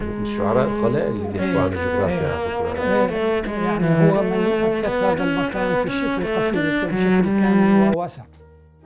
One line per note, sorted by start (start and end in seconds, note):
0.00 1.37 G#3
1.38 1.72 C#4
1.74 2.09 B3
2.09 2.76 A#3
2.76 3.08 B3
3.08 3.43 A3
3.46 3.80 G#3
3.80 4.14 E3
4.14 4.83 A3
4.84 5.17 B3
5.17 5.52 C#4
5.52 5.87 B3
5.87 6.21 C#4
6.22 6.53 A3
6.53 6.88 D4
6.91 7.24 F#3
7.24 7.93 G3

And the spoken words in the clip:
من الشعراء القلائل اللي بيحكوا إيه عن الجغرافيا إيه. على فكرة. إيه يعني هو من أثث هذا المكان في في قصيدته بشكل كامل وواسع.